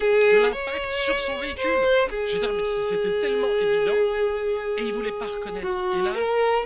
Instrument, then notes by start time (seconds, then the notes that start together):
violin
0.00 G#4
0.52 C#5
1.56 C5
2.10 G#4
5.62 F#4
6.14 A#4